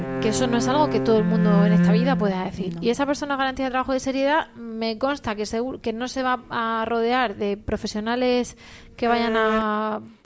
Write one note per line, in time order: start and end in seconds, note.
0.00 1.13 C3
1.17 2.28 F3
2.28 9.07 A#3
9.07 9.62 A3